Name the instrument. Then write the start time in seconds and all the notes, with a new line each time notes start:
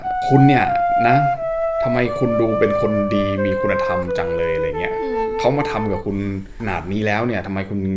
flute
0.00 F#5
0.67 F5
1.35 E5
2.03 D5
3.36 C5
4.06 B4
4.72 A4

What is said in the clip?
คุณเนี่ยนะทำไมคุณดูเป็นคนดีมีคุณธรรมจังเลยอะไรเงี้ยอืมเขามาทำกับคุณขนาดนี้แล้วเนี่ยทำไมคุณ